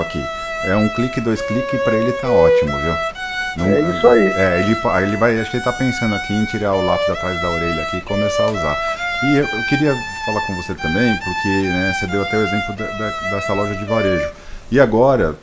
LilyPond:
\new Staff \with { instrumentName = "violin" } { \time 4/4 \tempo 4 = 134 e''2. cis''4~ | cis''4 b'4 e''4 fis''4 | e''1 | fis''2. d''4 |
e''2 d''4 e''4 | f''4 g''4 a''2 | g''4 a''4 g''4 f''4~ | f''8 e''2~ e''8 d''4 | }